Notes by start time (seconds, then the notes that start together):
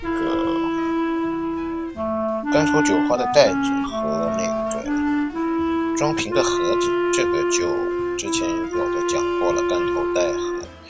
0.02 E4
1.95 A3
2.43 D4
3.13 B3
3.42 C#4
3.89 A3
4.83 D4
5.31 E4
6.28 F4
8.21 E4
8.69 F4